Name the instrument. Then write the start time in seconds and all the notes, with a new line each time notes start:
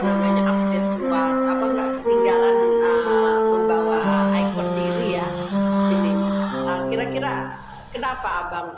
bassoon
0.00 G3
0.99 C4
2.03 A#3
3.03 A3
4.01 G3
4.52 F3
5.50 G3
6.49 C3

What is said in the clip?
namanya update keluar, abang nggak ketinggalan eh, membawa ikon diri ya ini. Eh, Kira-kira kenapa abang